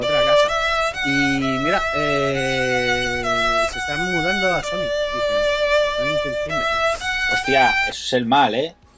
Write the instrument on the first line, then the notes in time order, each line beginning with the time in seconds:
violin
0.02 D5
0.48 E5
0.93 F#5
1.41 E5
2.34 F#5
3.23 E5
3.72 F#5
4.63 D5
6.49 E5
7.00 F#5
7.44 G5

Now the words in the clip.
otra casa. Y mira, eh, se están mudando a Sony, dicen. Sony Entertainment. Hostia, eso es el mal, ¿eh?